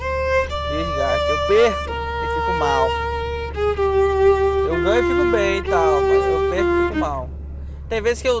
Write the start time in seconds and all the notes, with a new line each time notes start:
0.00 C5
0.49 D5
1.87 A#4
3.54 G#4
3.76 G4
4.70 F4
5.65 G4
6.56 F4
6.93 D#4